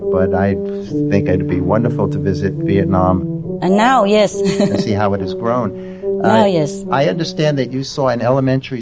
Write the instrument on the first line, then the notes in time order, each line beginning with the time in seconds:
tuba
0.00 G3
0.90 D3
2.55 E3
3.46 F#3
4.32 G3
5.17 F#3
6.01 G3
6.84 F#3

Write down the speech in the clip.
but I think it'd be wonderful to visit Vietnam. And now, yes. and see how it has grown. Now, uh, yes. I understand that you saw an elementary